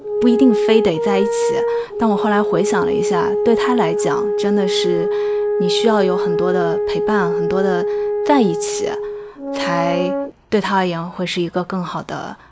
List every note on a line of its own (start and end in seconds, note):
0.00 0.93 G#4
0.93 1.87 A#4
1.90 9.35 G#4
9.35 10.29 C#4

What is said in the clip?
不一定非得在一起。但我后来回想了一下，对他来讲，真的是你需要有很多的陪伴，很多的在一起，才对他而言会是一个更好的